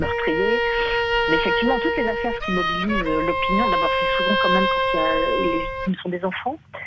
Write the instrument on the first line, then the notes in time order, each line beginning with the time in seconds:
oboe
0.01 A#4
2.40 D#5
2.88 C#5
3.04 C5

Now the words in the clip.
meurtrier. Mais effectivement, toutes les affaires qui mobilisent l'opinion, d'abord, c'est souvent quand même quand les victimes sont des enfants,